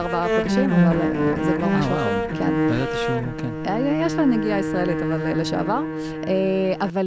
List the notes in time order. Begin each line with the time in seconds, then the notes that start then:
0.01 A#3
0.23 A3
0.47 G3
0.68 F3
0.94 D#3
1.15 D3
1.36 D#3
1.61 G3
1.83 A#3
2.31 D#3
2.77 A#3
3.23 D#3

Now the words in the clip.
ארבעה חודשים, אבל אה, זה כבר משהו 아, אחר. כן. לא ידעתי שהוא, כן. אה, יש לה נגיעה ישראלית, אבל אה, לשעבר. אה, אבל